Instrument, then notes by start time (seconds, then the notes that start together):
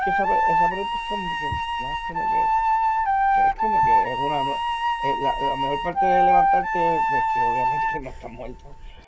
flute
0.00 G5
0.23 A5
0.70 A#5
2.13 A5
3.05 G5
3.58 A5
4.04 A#5
5.94 G5
6.62 A5